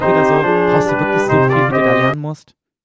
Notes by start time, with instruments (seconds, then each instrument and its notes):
0.00 tuba C4, trombone D#4, horn G4, trumpet C5
0.42 tuba F3, trombone D4, horn G#4
0.83 tuba G3, horn G4, trumpet B4
1.27 tuba C3, trombone D#4, trumpet C5
1.49 trombone F4, trumpet D5
1.69 tuba C4, trombone G4, horn C5, trumpet D#5